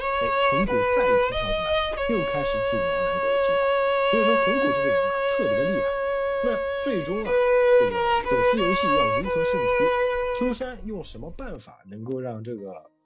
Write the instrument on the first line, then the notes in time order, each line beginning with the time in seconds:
violin
0.00 C#5
0.66 B4
1.31 D#5
1.96 C#5
7.25 B4
7.90 A#4
8.24 B4
8.57 C#5
9.23 B4